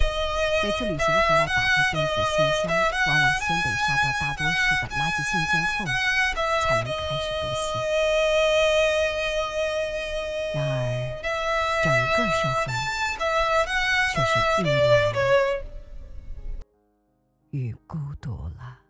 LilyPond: \new Staff \with { instrumentName = "violin" } { \time 4/4 \tempo 4 = 123 dis''2 e''4 fis''4 | dis''4. e''8 fis''4 gis''4~ | gis''4 fis''4 gis''2 | fis''4 e''4 dis''2~ |
dis''1~ | dis''2. e''4~ | e''2 a''4 e''4 | fis''4 e''4 d''4 cis''4 | }